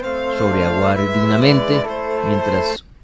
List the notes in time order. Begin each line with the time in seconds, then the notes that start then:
0.00 A3 C4 C5 F5
0.50 D4
0.92 G#3 E4 B4 E5
1.40 D5
1.83 A3 A4 C5